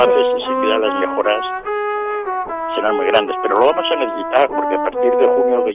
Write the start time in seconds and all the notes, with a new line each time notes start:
0.00 B3
0.44 C4
0.82 C#4
1.22 F#4
1.64 G#4
2.25 F#4
2.48 E4
2.87 G#4
3.27 F#4
3.67 E4
4.51 D4
4.92 B3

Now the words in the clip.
haces, enseguida las mejoras serán muy grandes, pero lo vamos a necesitar, porque a partir de junio, que